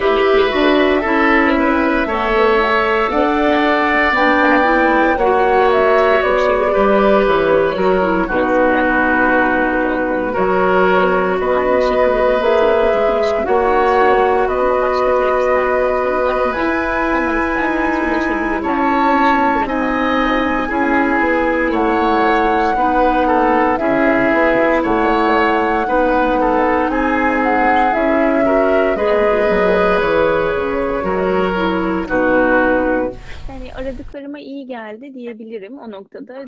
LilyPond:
<<
  \new Staff \with { instrumentName = "flute" } { \time 4/4 \tempo 4 = 58 e''2. fis''4 | g''4 fis''8 e''8 d''4 cis''4 | b'2 cis''4 dis''4 | e''4 fis''4 dis''2 |
gis''2 a''4 gis''4~ | gis''4 fis''2 e''4 | fis''2 gis''8 fis''8 e''4 | dis''4 cis''2 b'4 | }
  \new Staff \with { instrumentName = "oboe" } { \time 4/4 b'4 a'8 b'8 cis''4 d''4~ | d''4 cis''4. b'4 ais'8 | fis'2 ais'4 b'4~ | b'4 cis''4 b'2~ |
b'2 cis''4 dis''4 | gis'4 cis''4 b'8 a'8 gis'4 | cis''4 b'8 a'8 gis'4. ais'8 | b'2 ais'4 fis'4 | }
  \new Staff \with { instrumentName = "clarinet" } { \time 4/4 g'8 fis'8 e'4 a'2 | d'8 e'8 fis'4. g'4 fis'16 e'16 | dis'2 fis'2 | gis'4 fis'2. |
e'2. dis'4 | e'2 dis'4 e'4~ | e'4 dis'2 e'8 fis'8 | gis'2 fis'8 e'8 dis'4 | }
  \new Staff \with { instrumentName = "bassoon" } { \time 4/4 e'8 d'8 cis'4 a4 d'4 | b4 ais4 b8 g8 e8 fis8 | b,2 fis4 b4 | ais8 gis8 ais4 b2 |
e'4 dis'4 cis'4 c'4 | cis'8 b8 a4 b4 cis'8 b8 | a4 b4 c'4 cis'4 | gis8 fis8 e8 cis8 fis4 b,4 | }
>>